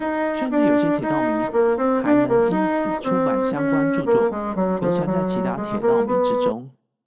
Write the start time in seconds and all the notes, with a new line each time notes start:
0.00 D#4
0.50 D4
1.01 D#4
1.52 A#3
1.77 C4
2.04 D4
2.28 A#3
2.50 D#4
3.03 C4
3.53 C#4
4.05 A#3
4.30 G#3
4.55 F#3
4.80 F3
5.05 F#3
5.55 G#3
5.81 A#3
6.06 B3